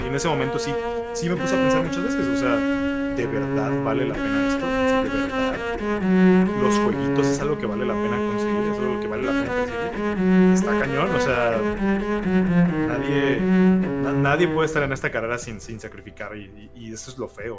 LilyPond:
\new Staff \with { instrumentName = "cello" } { \time 4/4 \tempo 4 = 130 ais2. c'4 | cis'2. cis4~ | cis4 cis'4 c'4 cis'8 c'8 | ais8 gis8 fis4 gis4 cis4 |
gis1 | cis'8 b8 ais8 gis8 fis4 gis8 ais8 | b8 ais8 gis8 g8 gis8 fis8 f8 dis8 | cis4 fis4 cis4 dis4 | }